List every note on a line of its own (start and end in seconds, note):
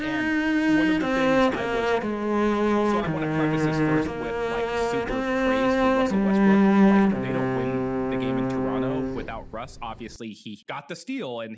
0.00 1.01 D#4
1.01 1.52 C4
1.54 2.02 A#3
2.02 3.03 G#3
3.06 4.05 D#3
4.05 5.07 A#3
5.08 6.09 C4
6.09 7.11 G3
7.12 9.16 C3